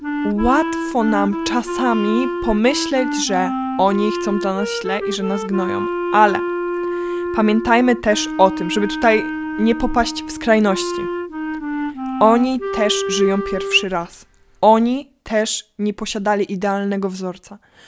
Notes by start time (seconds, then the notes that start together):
0.00 D4
0.34 E4
0.96 D4
1.28 E4
1.64 F4
2.62 E4
2.92 D4
3.24 C4
3.87 F4
4.53 A#4
4.83 A4
5.00 G4
5.18 A4
5.50 F4
8.05 D#4
10.64 F4
11.28 D#4
11.59 D4
11.92 C4
12.58 G4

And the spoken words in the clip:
łatwo nam czasami pomyśleć, że oni chcą dla nas źle i że nas gnoją, ale pamiętajmy też o tym, żeby tutaj nie popaść w skrajności. Oni też żyją pierwszy raz. Oni też nie posiadali idealnego wzorca.